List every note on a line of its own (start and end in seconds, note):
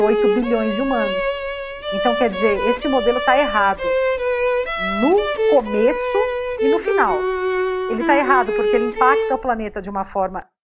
0.00 0.43 G#4
0.43 1.82 C#5
1.82 2.29 D5
2.32 2.55 C#5
2.55 2.79 B4
2.80 3.75 D5
3.78 4.18 C5
4.18 4.65 B4
4.65 5.13 E5
5.17 5.36 D5
5.36 5.60 A4
5.65 6.57 B4
6.57 6.81 A4
6.84 7.07 G4
7.07 7.99 F#4
7.99 8.23 E4
8.23 8.46 F#4
8.46 8.93 G#4
8.95 9.42 A4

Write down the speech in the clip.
8 bilhões de humanos. Então, quer dizer, esse modelo está errado no começo e no final. Ele está errado porque ele impacta o planeta de uma forma